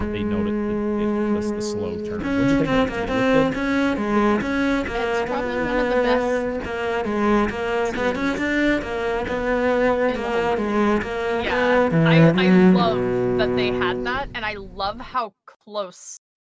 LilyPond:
\new Staff \with { instrumentName = "cello" } { \time 4/4 \tempo 4 = 136 gis1~ | gis4 cis'4 c'8 ais8 c'4 | cis'4 gis4 cis'4 ais4 | b2. ais4 |
gis4 ais4 b8 cis'8 d'4 | ais4 b2 ais4 | gis4 ais4 b4 e4 | fis4 b,2. | }